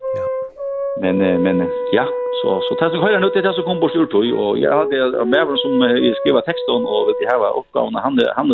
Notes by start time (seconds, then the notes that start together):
0.00 C5
0.56 C#5
1.03 B4
4.24 A#4
4.49 G#4
5.01 F#4
5.49 B4
5.97 C#5
6.49 B4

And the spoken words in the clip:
Ja. Men, men ja, så, så det som hører nå til det som kom bort gjort tog, og jeg hadde med som som skriver teksten, og vil ha oppgavene, han, han